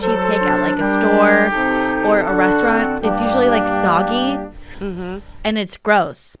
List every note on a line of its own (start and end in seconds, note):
0.00 0.78 F#3
0.00 0.38 A4
0.00 0.76 A4
0.00 0.76 C5
0.40 1.50 D4
0.76 1.53 G3
0.76 2.25 G4
0.76 1.50 A#4
1.50 2.28 C3
1.50 2.25 D#4
1.50 3.00 A4
2.25 3.01 D3
2.25 2.62 D4
2.25 3.00 F#4
2.62 3.00 C4
3.00 4.51 G2
3.00 4.50 A#3
3.00 4.52 D4
3.00 4.50 G4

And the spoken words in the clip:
cheesecake at like a store or a restaurant, it's usually like soggy mm-hmm. and it's gross.